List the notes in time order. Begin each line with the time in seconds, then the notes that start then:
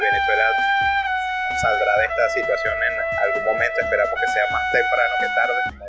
0.00 G5
1.03 F#5
2.09 E5
4.15 F#5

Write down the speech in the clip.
Venezuela saldrá de esta situación en algún momento. Esperamos que sea más temprano que tarde, como